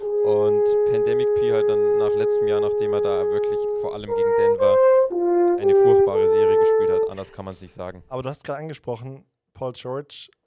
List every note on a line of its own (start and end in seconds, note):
0.00 4.07 G#4
4.07 4.58 A#4
4.58 5.09 C5
5.10 5.61 F4
5.61 6.11 G4
6.11 7.13 A4